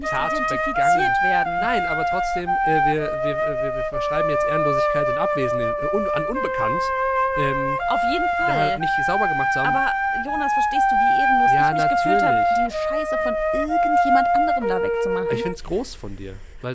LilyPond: \new Staff \with { instrumentName = "flute" } { \time 4/4 \tempo 4 = 123 dis''4. f''8 g''4 f''4~ | f''4 g''4 dis''2 | d''1~ | d''4 c''2. |
f''2 g''2~ | g''4 gis''4 g''2 | f''2 dis''2 | f''2 ais'2 | }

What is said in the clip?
nicht Tat identifiziert begangen. werden. Nein, aber trotzdem, äh, wir, wir, wir, wir verschreiben jetzt Ehrenlosigkeit in Abwesenden, äh, un, an Unbekannt, ähm, Auf jeden Fall. nicht sauber gemacht zu haben. aber Jonas, verstehst du, wie ehrenlos Ja, ich mich gefühlt habe, natürlich. die Scheiße von irgendjemand anderem da wegzumachen? ich finde es groß von dir, weil